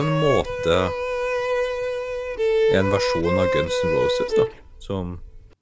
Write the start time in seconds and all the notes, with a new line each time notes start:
0.00 C#5
0.44 B4
2.36 A4
2.79 B4
3.23 C5
3.66 B4
4.29 A4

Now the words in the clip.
en måte en versjon av Guns N' Roses, da, som